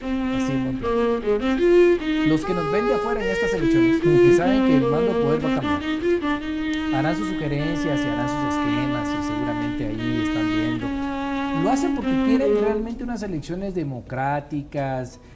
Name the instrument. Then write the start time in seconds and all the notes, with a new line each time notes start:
viola
0.01 C4
0.81 A#3
1.23 G#3
1.40 C4
1.58 F4
2.00 D#4
2.42 G#4
3.20 A#4
3.60 E4
4.02 F4
4.41 C4
4.80 A#3
5.41 C4
5.62 D4
5.80 D#4
6.01 F4
6.21 D4
6.41 D#4
7.58 D4
9.98 D#4
10.80 C#4
12.03 C4
12.40 G#3